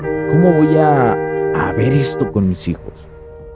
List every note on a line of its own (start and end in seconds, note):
0.00 2.34 D#3
0.00 2.35 A#3
0.00 2.36 G4
0.00 2.37 G4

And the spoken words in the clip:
cómo voy a, ver esto con mis hijos?